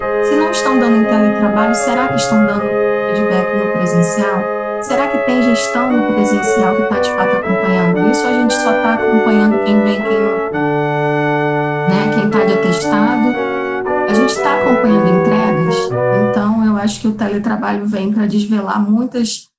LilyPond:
<<
  \new Staff \with { instrumentName = "trumpet" } { \time 4/4 \tempo 4 = 117 dis''2. f''4~ | f''4 dis''2.~ | dis''4. e''2 fis''8~ | fis''4. d''4 e''4 fis''8~ |
fis''8 g''4 fis''4 e''4.~ | e''8 fis''2.~ fis''8 | e''4 fis''2 d''4 | e''4 cis''2 d''4 | }
  \new Staff \with { instrumentName = "horn" } { \time 4/4 c''2 dis''4. cis''16 c''16 | cis''4 c''2.~ | c''4. cis''2 b'8~ | b'8 cis''4 b'4 a'4.~ |
a'8 b'4 fis'4 b'4 a'8~ | a'1~ | a'2 fis'2 | b'8 a'8 g'4 fis'2 | }
  \new Staff \with { instrumentName = "trombone" } { \time 4/4 gis'1~ | gis'1~ | gis'2.~ gis'8 fis'8~ | fis'2~ fis'8 e'4 d'8~ |
d'2.~ d'8 cis'8~ | cis'8 d'2.~ d'8 | cis'4 d'4 cis'4 d'8 cis'8 | b2~ b8 ais8 b4 | }
  \new Staff \with { instrumentName = "tuba" } { \time 4/4 gis2 c'4 cis'4 | cis4 gis2.~ | gis4. cis'2 d'8~ | d'8 a4 b4 cis'4 d'8~ |
d'8 b4 a4 g4 a8~ | a8 d2.~ d8 | a4 d'4 ais4 b8 a8 | g8 fis8 e4 fis4 b,4 | }
>>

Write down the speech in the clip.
se não estão dando em teletrabalho, será que estão dando feedback no presencial? Será que tem gestão no presencial que está de fato acompanhando isso? Ou a gente só está acompanhando quem vem, quem não vem? Né? Quem está de atestado? A gente está acompanhando entregas, então eu acho que o teletrabalho vem para desvelar muitas